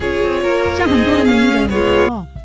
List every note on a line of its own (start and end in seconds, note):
0.00 0.21 C#4
0.00 0.83 F4
0.00 0.41 G#4
0.00 0.83 C#5
0.24 0.44 C4
0.43 0.86 A#3
0.43 0.85 A#4
0.83 1.28 C4
0.83 1.24 D#4
0.83 1.69 G#4
0.83 1.25 D#5
1.24 1.67 C#4
1.24 1.69 C#4
1.24 1.67 F5
1.69 2.09 G#3
1.69 2.09 B3
1.69 2.09 F4
1.69 2.09 C#5